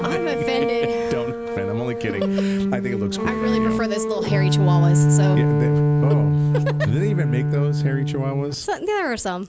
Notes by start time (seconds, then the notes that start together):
0.00 A#3
2.13 G3
3.18 A3
4.27 D3